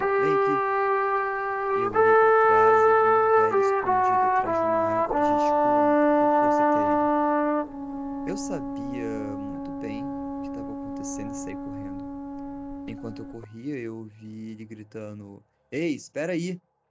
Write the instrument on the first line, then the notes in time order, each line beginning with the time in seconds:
trombone
0.00 G4
1.94 A4
3.51 G4
3.85 F#4
4.45 E4
5.12 D4
7.65 C#4